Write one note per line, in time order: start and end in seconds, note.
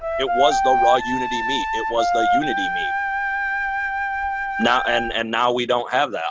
0.00 0.24 E5
0.26 0.50 F5
0.50 0.97 G5
0.97 1.93 A5
1.95 2.40 F5
2.40 5.16 G5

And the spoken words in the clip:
It was the raw unity meet. It was the unity meet. Now and and now we don't have that.